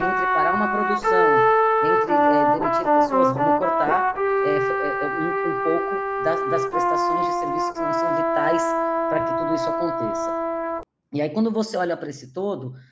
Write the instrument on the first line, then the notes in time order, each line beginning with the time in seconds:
trombone
0.00 F#4
1.03 A4
2.07 D4
2.63 E4
2.84 D4
3.09 C4
3.37 D4
3.61 E4
3.89 F#4
4.16 G4
6.72 F4
7.75 E4